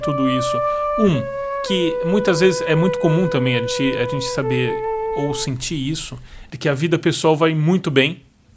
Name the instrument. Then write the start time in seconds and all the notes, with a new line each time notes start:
flute
0.00 D5
1.12 C#5
1.66 B4
4.41 A4